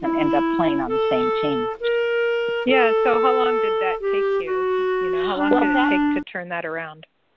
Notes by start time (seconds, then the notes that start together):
0.00 E4
0.86 A4
1.80 A#4
2.67 A4
4.00 G4
4.44 F#4
5.34 D4